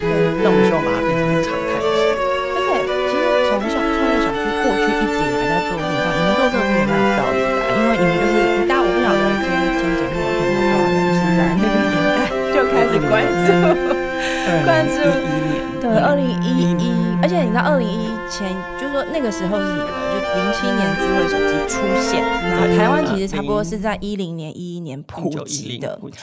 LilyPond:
<<
  \new Staff \with { instrumentName = "violin" } { \time 4/4 \tempo 4 = 83 b'2 cis''2 | d''4 e''4 fis''4 a''4 | g''4. f''8 e''4 f''4 | g''2 a''2 |
g''4 e''4 f''4 g''4~ | g''2 a''2~ | a''1 | g''2 f''4. dis''8 | }
  \new Staff \with { instrumentName = "violin" } { \time 4/4 gis'8 a'8 b'4. d''8 cis''4 | b'4 a'2. | d''4 c''8 b'8 c''2 | d''4 c''2. |
d''4 c''2.~ | c''1~ | c''2. d''4~ | d''4 g'4 c''8 ais'8 a'4 | }
  \new Staff \with { instrumentName = "viola" } { \time 4/4 e'2~ e'8 a'8 fis'4~ | fis'4 e'4 d'2~ | d'4 g'2 f'4~ | f'4 e'4 f'4. e'8 |
d'4 g'4 f'4. e'8~ | e'2 f'2~ | f'1~ | f'4 e'8 d'8 c'4 f'4 | }
  \new Staff \with { instrumentName = "cello" } { \time 4/4 e8 fis8 gis8 e8 a4 ais4 | b4 cis'4 d'2 | b4 g4 c'8 ais8 a4 | ais8 g8 c'8 ais8 a8 g8 f4 |
g8 b8 c'8 ais8 a8 f8 c'4~ | c'2 f2~ | f4 f'4. e'8 d'8 c'8 | ais8 g8 c'8 ais8 a4 f4 | }
>>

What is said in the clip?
对，那我们希望把它变成一个常态的行为。而且，其实从小创业小区过去一直以来在做的事情上，你们做这个事情也蛮有道理的、啊。因为你们就是，大家我不晓得今天听节目的朋友多少人是在那个年代就开始关注，关注一一年，对，二零一一。而且你知道，二零一一前就是说那个时候是什么呢？就零七年智慧手机出现。然后台湾其实差不多是在一零年、一一年普及的，